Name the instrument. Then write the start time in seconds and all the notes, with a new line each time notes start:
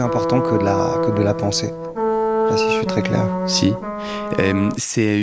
bassoon
0.02 E3
1.94 A3
2.84 F#3
3.80 G#3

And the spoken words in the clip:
important que de la que de la pensée. Là, si je suis très clair. Si, c'est